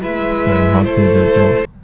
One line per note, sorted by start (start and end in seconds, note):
0.00 0.81 G#3
0.00 1.65 E4
0.00 0.84 B4
0.00 0.84 E5
0.81 1.64 A3
0.81 1.65 A4
0.81 1.65 C5